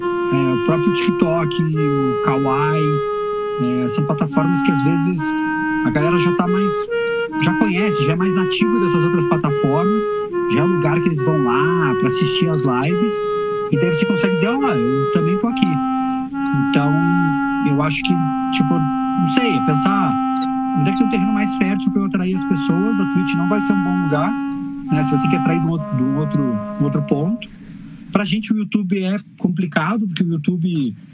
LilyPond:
\new Staff \with { instrumentName = "clarinet" } { \time 4/4 \tempo 4 = 70 f'2 gis'2~ | gis'4 cis'4 dis'4 f'8 gis'8 | ais'8 dis'8 gis'8 fis'8 f'4 gis'4 | f'4 fis'2 gis'4 |
ais'4 gis'4 c'4 cis'4~ | cis'4 c'2.~ | c'2 cis'2~ | cis'4 c'4 gis2 | }